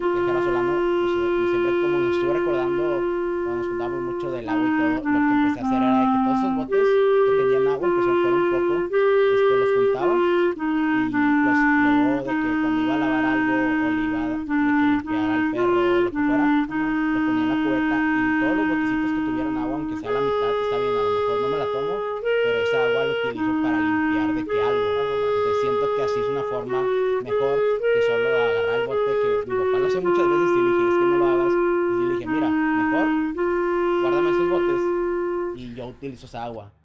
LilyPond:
\new Staff \with { instrumentName = "clarinet" } { \time 4/4 \tempo 4 = 54 f'1 | dis'8 d'8 c'4 g'4 f'4 | g'4 f'8 dis'8 d'4 dis'4~ | dis'4 d'8 dis'8 f'8 d'8 dis'4~ |
dis'2 gis'2 | ais'4 dis'4 gis'2 | fis'8 gis'8 ais'4 gis'8 fis'8 f'4~ | f'4 dis'4 f'2 | }